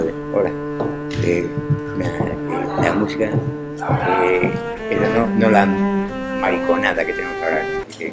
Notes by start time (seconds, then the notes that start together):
0.00 D3
4.34 A#3
4.78 A3
5.22 G3
6.08 C4
6.96 G4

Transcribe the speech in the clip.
de- eh, la, la música, no, no la mariconada que tenemos ahora, que,